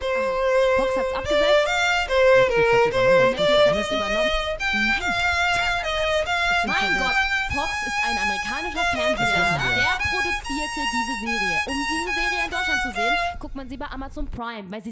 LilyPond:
\new Staff \with { instrumentName = "violin" } { \time 4/4 \tempo 4 = 144 c''2. d''4 | f''4 c''4 ais'4 c''4 | d''4 dis''2 g''4 | f''2 dis''4 f''4 |
g''2 gis''2~ | gis''4 f''8 dis''8 f''4 fis''4 | gis''4 ais''2 gis''4 | ais''4 gis''4 fis''4 f''4 | }